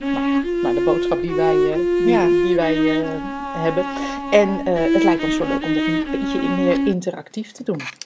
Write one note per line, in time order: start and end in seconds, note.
0.00 0.43 C#4
0.43 1.28 F4
1.28 1.71 F#4
1.74 2.60 F4
2.60 3.02 D#4
3.02 4.75 C#4
4.76 5.18 E4
5.18 5.40 D#4
5.43 5.61 C#4
5.61 6.04 D#4
6.06 6.92 C#4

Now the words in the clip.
Nou ja, naar de boodschap die wij, uh, die, Ja. die wij uh, hebben. En uh, het lijkt ons zo leuk om dat een beetje meer interactief te doen.